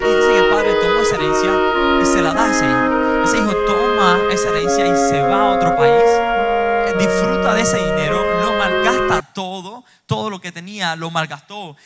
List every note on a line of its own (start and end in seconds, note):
0.00 1.16 D#3
0.00 0.56 F#4
0.00 0.56 A#4
0.00 4.63 D#5
0.56 1.17 G#4
0.56 1.14 B4
1.15 1.75 D#4
1.15 1.71 F#4
1.15 2.31 A#4
1.71 2.31 C#4
1.71 2.29 F4
2.31 3.45 C4
2.31 3.47 D#4
2.31 2.89 G#4
2.89 3.47 A#4
3.45 4.60 G#3
3.45 5.77 G#4
3.45 4.61 C5
4.61 5.19 C#4
4.61 8.07 C#5
4.61 6.93 F5
5.20 5.77 C4
5.77 6.35 A#3
5.77 8.06 A#4
6.35 6.92 G#3
6.93 8.07 F#3
6.93 9.20 D#5
8.06 9.20 G#3
8.06 8.63 G#4
8.06 9.20 C5
8.67 9.20 F#4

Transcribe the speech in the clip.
Y dice que el padre tomó esa herencia y se la da a ese hijo. Ese hijo toma esa herencia y se va a otro país disfruta de ese dinero, lo malgasta todo, todo lo que tenía lo malgastó.